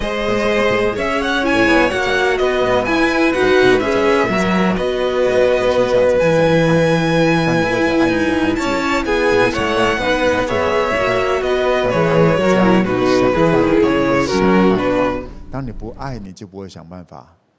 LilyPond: <<
  \new Staff \with { instrumentName = "violin" } { \time 4/4 \tempo 4 = 126 dis''2 e''8 fis''8 gis''4 | fis''4 dis''4 gis''4 fis''4 | e''2 dis''2~ | dis''4 gis''2.~ |
gis''2 a''4 gis''4 | fis''2 e''2 | dis''4 cis''2 b'4~ | b'4 cis''4 ais'4 b'4 | }
  \new Staff \with { instrumentName = "violin" } { \time 4/4 c''2 cis''2~ | cis''4 b'2.~ | b'4 ais'4 b'2~ | b'1~ |
b'2 cis''4 gis'4 | cis''4 b'4 cis''2 | b'2 ais'4 fis'4 | gis'2 fis'2 | }
  \new Staff \with { instrumentName = "viola" } { \time 4/4 gis'2. e'4 | fis'2 e'4 fis'4 | gis'4 fis'2.~ | fis'4 e'2.~ |
e'1~ | e'4 dis'4 gis'4 fis'4~ | fis'4 gis'4 fis'8 e'8 dis'4 | e'2 cis'4 d'4 | }
  \new Staff \with { instrumentName = "cello" } { \time 4/4 gis2 cis'4. b8 | ais4 b4 e'4 dis'4 | cis'4 fis4 b2~ | b4 e2. |
e'4 dis'4 cis'4 b4 | a4 b2 ais4 | b4 e4 fis4 b,4 | e8 dis8 cis4 fis4 b,4 | }
>>